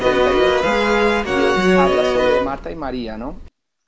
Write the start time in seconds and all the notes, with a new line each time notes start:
0.00 B3 F#4 B4 D#5
0.33 A#3
0.61 G#3 G#4 F5
1.24 A#3 F#4 C#5 F#5
1.56 F#3
1.85 B3 D#5
2.17 B4